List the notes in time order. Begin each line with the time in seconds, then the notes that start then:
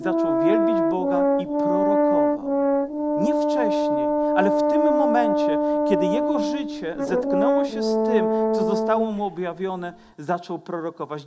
0.00 E4
0.96 C#4
1.44 D4
2.40 C#4
2.88 D4
6.95 C#4
7.11 B3
7.21 C#4
7.69 A3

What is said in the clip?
zaczął wielbić Boga i prorokował. Nie wcześniej, ale w tym momencie, kiedy jego życie zetknęło się z tym, co zostało mu objawione, zaczął prorokować.